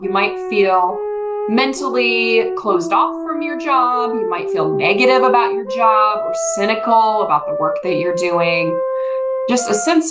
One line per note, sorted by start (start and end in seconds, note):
0.01 0.87 F#4
0.87 1.74 G#4
1.75 2.62 F#4
2.63 3.92 E4
3.92 4.35 A4
4.35 5.65 G4
5.65 6.08 C5
6.08 7.38 E5
7.40 7.83 D5
7.83 9.57 C5
9.57 9.98 F5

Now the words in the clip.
You might feel mentally closed off from your job. You might feel negative about your job or cynical about the work that you're doing just a sense